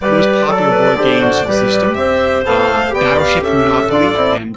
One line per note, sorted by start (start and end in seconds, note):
0.00 0.48 G3
0.00 0.50 G4
0.00 0.48 B4
0.00 1.93 D5
0.48 0.93 F#3
0.48 0.71 A4
0.48 0.96 A4
0.71 0.95 B4
0.93 1.42 D3
0.93 1.21 G4
0.93 1.48 C5
1.21 1.45 F#4
1.47 1.95 G3
1.47 2.45 G4
1.47 1.97 B4
1.93 2.44 C4
1.93 2.94 C5
1.93 2.42 E5
2.44 2.68 B3
2.44 2.89 A4
2.44 2.94 F5
2.69 2.92 A3
2.89 3.41 B3
2.89 3.86 G4
2.89 3.41 D5
2.89 3.18 G5
3.19 3.43 F5
3.41 3.90 C#4
3.41 4.38 A4
3.41 3.90 E5
3.90 4.15 D4
3.90 4.14 F4
3.90 4.38 D5
4.14 4.38 C4
4.14 4.38 E4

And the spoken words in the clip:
most popular board games to the system: uh, Battleship, Monopoly, and